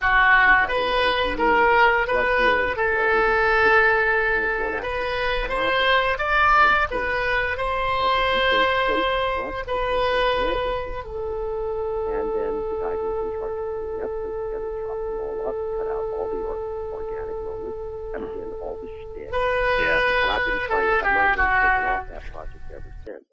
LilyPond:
\new Staff \with { instrumentName = "oboe" } { \time 4/4 \tempo 4 = 87 fis'4 b'4 ais'4 b'4 | a'2. b'4 | c''4 d''4 b'4 c''4~ | c''2 b'2 |
a'1~ | a'1~ | a'1 | b'2 a'8 g'8 fis'4 | }